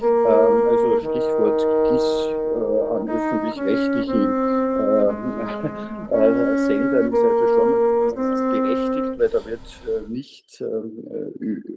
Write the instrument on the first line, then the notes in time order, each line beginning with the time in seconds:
bassoon
0.00 A#3
1.01 D#3
3.06 D#4
3.55 C#4
4.06 C4
5.06 G#3
6.11 C#4
7.10 A#3
8.14 C4